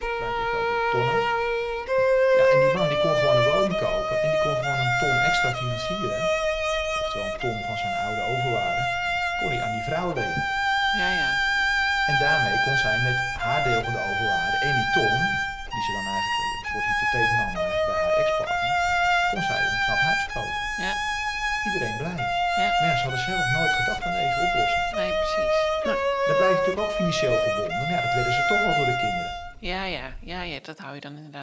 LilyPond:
\new Staff \with { instrumentName = "violin" } { \time 4/4 \tempo 4 = 65 ais'2 c''4 d''4 | dis''4 f''4 dis''2 | f''2. g''4~ | g''2~ g''8 f''8 g''4~ |
g''4 ais''4 gis''4 dis''4 | f''4 g''4 gis''2 | f''4 fis''4 f''4 dis''4 | cis''4 dis''4 f''2 | }